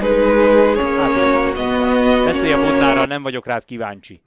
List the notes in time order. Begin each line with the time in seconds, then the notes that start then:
0.00 G#3 D#4 G#4 B4
0.75 C#4 C#5
0.81 A#3
1.15 F#4
1.55 B3 D#5
2.31 A#3 C#4 C#5